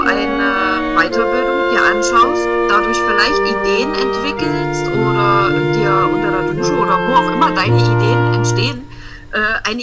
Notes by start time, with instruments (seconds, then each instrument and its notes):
0.00 tuba A#3, viola C#4, saxophone C#5, oboe F#5
0.56 viola D#4
1.09 tuba A3, viola F4, saxophone C5, oboe F5
2.19 tuba A#3, saxophone A#4, oboe D5
3.28 tuba G3, viola G4
3.80 oboe D#5
4.36 tuba D3, viola F4, oboe F5
4.90 tuba C3, saxophone A4
5.43 tuba D3, saxophone A#4
6.00 tuba D#3
6.53 tuba F3, saxophone A4, oboe C5
7.10 viola D#4
7.62 tuba A#2, viola D4, saxophone F4, oboe A#4